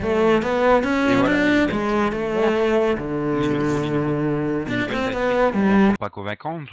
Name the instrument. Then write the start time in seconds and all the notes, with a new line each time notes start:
cello
0.02 A3
0.42 B3
0.83 C#4
1.26 D4
1.71 G#3
2.12 A3
2.97 D3
4.68 D4
4.91 C4
5.13 B3
5.53 G3